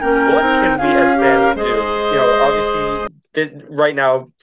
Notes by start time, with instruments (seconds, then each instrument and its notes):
0.00 bassoon A#3, clarinet C#4, oboe A#4, flute G5
0.39 bassoon C4, clarinet D#4
0.77 bassoon C#4, clarinet F4, oboe G#4, flute F5
1.14 clarinet G4, oboe A#4
1.55 bassoon G#3, clarinet G#4, oboe C5, flute D#5